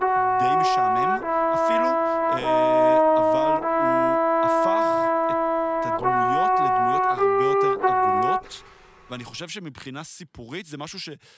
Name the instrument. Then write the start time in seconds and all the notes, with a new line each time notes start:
trombone
0.00 F#4
1.21 E4
2.42 D#4
3.61 E4
6.03 F#4
7.17 G4
7.82 F#4